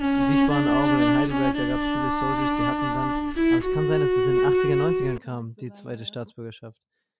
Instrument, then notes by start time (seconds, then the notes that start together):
viola
0.00 C#4
0.50 D4
1.30 C#4
1.54 D4
3.36 E4
3.61 F#4